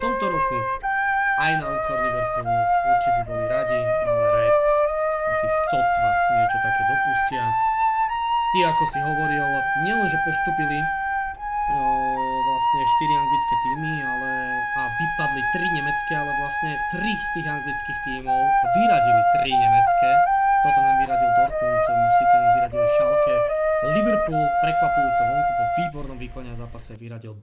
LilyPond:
\new Staff \with { instrumentName = "flute" } { \time 4/4 \tempo 4 = 74 c''4 g''4 dis''4 f''4 | dis''4 d''4 dis''4 f''4 | g''4 a''4 ais''4 g''4~ | g''2 gis''4 ais''4~ |
ais''4 gis''2.~ | gis''2~ gis''8 g''8 f''4 | g''8 f''8 g''4 f''8 dis''8 f''4 | d''4 dis''4 f''2 | }